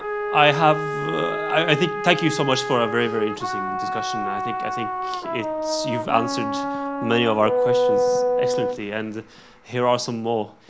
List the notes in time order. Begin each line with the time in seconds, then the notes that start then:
0.00 G#4
3.40 F#4
5.22 E4
5.40 D#4
6.06 C#4
7.42 B3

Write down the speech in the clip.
I have. Uh, I, I think. Thank you so much for a very, very interesting discussion. I think. I think it's. You've answered many of our questions excellently, and here are some more.